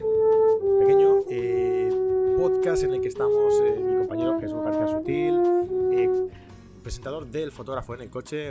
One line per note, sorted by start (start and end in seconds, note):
0.00 0.60 A4
0.60 1.23 G4
1.26 3.15 F#4
3.16 3.76 G#4
3.76 4.08 F#4
4.08 4.40 E4
4.40 5.03 D#4
5.04 5.67 F4
5.67 6.30 F#4